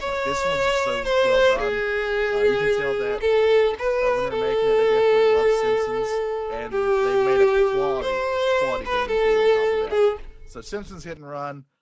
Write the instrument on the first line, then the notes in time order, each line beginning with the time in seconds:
violin
0.00 C#5
1.04 C5
1.58 G#4
3.21 A4
3.78 B4
4.30 A4
6.70 G4
8.01 C5
8.85 B4
9.08 A4
9.90 G#4